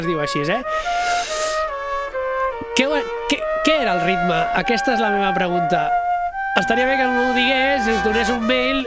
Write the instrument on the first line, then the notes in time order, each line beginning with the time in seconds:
flute
0.02 C#5
0.62 D#5
0.83 F5
1.26 D#5
1.68 C#5
2.13 C5
2.51 A#4
3.37 D#5
3.76 F5
4.62 G5
5.47 F5
6.31 G5
8.40 D#5